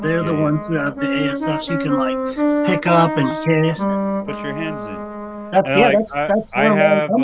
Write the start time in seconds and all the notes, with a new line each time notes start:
0.00 G#3
0.95 C#4
1.40 D#4
1.67 C#4
1.86 C4
2.35 D4
2.83 D#4
3.77 G3
4.25 G#3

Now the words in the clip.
They're the Yeah, yeah. ones who have the ASFs you can like pick up and kiss. Put your hands in. That's And, yeah. like, that's I, that's I have from.